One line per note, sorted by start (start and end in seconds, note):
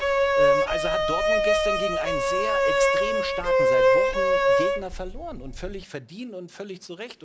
0.00 0.67 C#5
0.67 2.04 D#5
2.04 3.42 C#5
3.44 4.13 C5
4.13 4.82 C#5